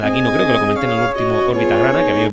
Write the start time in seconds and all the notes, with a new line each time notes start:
0.00 C4 G#4 D#5 G#5
0.75 C#4 C#5 F5
1.14 F#4 D#5
1.51 B3 F4 G#4 C#5
1.92 D#4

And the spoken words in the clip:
de Aquino, creo que lo comenté en el último órbita grana, que a mí me